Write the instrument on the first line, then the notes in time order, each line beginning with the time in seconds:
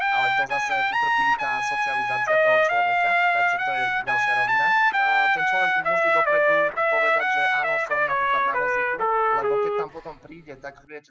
trumpet
0.00 G5
0.49 G#5
0.69 G5
0.92 A#5
1.38 G#5
2.26 D#5
2.69 F5
3.58 F#5
4.06 G#5
4.48 A5
4.92 G5
5.37 F#5
5.84 E5
6.25 D5
6.76 E5
7.20 F#5
7.63 E5
7.89 D5
8.08 C#5
8.53 B4
8.99 A4
9.43 G#4